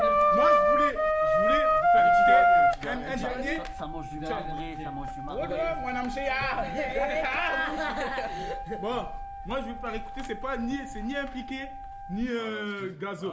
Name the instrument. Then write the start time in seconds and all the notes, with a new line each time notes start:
flute
0.00 D5
0.94 D#5
1.81 F5
2.71 G5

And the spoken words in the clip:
moi je voulais, je voulais vous faire Un petit écouter dernier, un petit dernier. un dernier. Ça, ça mange du marbré, ça mange du marbré. chérie. Bon, moi je vais vous faire écouter, c'est pas ni, c'est ni impliqué, ni euh, Gazo.